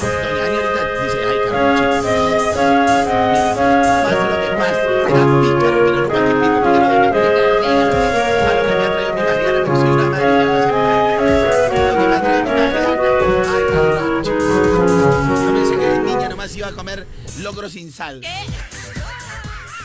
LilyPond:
<<
  \new Staff \with { instrumentName = "flute" } { \time 4/4 \tempo 4 = 118 dis''2. f''4 | dis''4 f''4 fis''4 f''4 | dis''2 cis''2 | dis''8 fis''8 f''4 dis''4 f''4~ |
f''4 dis''2 cis''4 | f''8 fis''8 gis''4 e''4 fis''4~ | fis''8 e''8 dis''4 cis''4 dis''8 cis''8 | b'2 ais'4 gis'8 ais'16 b'16 | }
  \new Staff \with { instrumentName = "clarinet" } { \time 4/4 c''2. cis''4 | dis''4 cis''4 dis''4 cis''4~ | cis''4 c''4 gis'4 ais'4 | gis'4. ais'8 c''4 cis''4~ |
cis''2 c''4 gis'4 | cis''4 dis''4 cis''8. b'16 cis''8 ais'8 | b'8 cis''8. dis''16 b'4 ais'4. | gis'2 fis'2 | }
  \new Staff \with { instrumentName = "clarinet" } { \time 4/4 gis'1~ | gis'1 | ais'4 gis'8 fis'8 f'2 | dis'4 f'8 fis'8 gis'2 |
ais'2 gis'8 fis'8 f'4 | gis'2. fis'8 e'8 | dis'8 cis'8 dis'16 e'16 fis'2 e'8 | dis'4 cis'2 dis'8 b8 | }
  \new Staff \with { instrumentName = "double bass" } { \time 4/4 gis2. cis'4 | c'4 cis'4 c'4 cis'4 | fis4 gis4 cis4 ais4 | c'4 cis'4 gis4 cis'8 c'8 |
ais8 gis8 fis4 gis4 cis4 | cis'4 c'4 cis'8 b8 ais8 fis8 | gis8 ais8 b4 fis4 dis4 | gis8 fis8 f8 cis8 fis8 gis8 b8 gis8 | }
>>